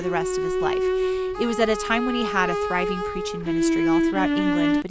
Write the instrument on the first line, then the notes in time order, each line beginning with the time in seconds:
viola
0.00 F#4
1.34 G#4
3.45 E4
4.14 D4